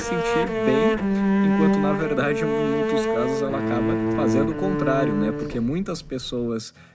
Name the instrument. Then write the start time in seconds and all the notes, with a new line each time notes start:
cello
0.00 A#3
0.47 A3
1.00 G3
2.00 A3
3.49 A2
4.50 D3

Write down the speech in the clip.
sentir bem enquanto na verdade em muitos casos ela acaba fazendo o contrário, né? Porque muitas pessoas